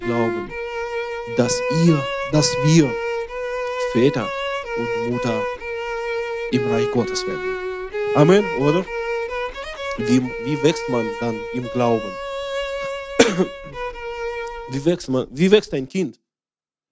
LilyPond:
\new Staff \with { instrumentName = "violin" } { \time 4/4 \tempo 4 = 129 f'4 ais'2 b'4 | cis''4 b'4 ais'4 b'4~ | b'4 cis''4 ais'4 b'4 | ais'2 gis'4 fis'4~ |
fis'4 gis'4 ais'8 b'8 ais'4 | b'8 cis''16 dis''16 cis''8 gis'8 ais'2~ | ais'4 cis''2.~ | cis''4. b'8 ais'2 | }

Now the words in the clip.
Glauben, dass ihr, dass wir Väter und Mutter im Reich Gottes werden. Amen, oder? Wie, wie wächst man dann im Glauben? Wie wächst, man, wie wächst ein Kind?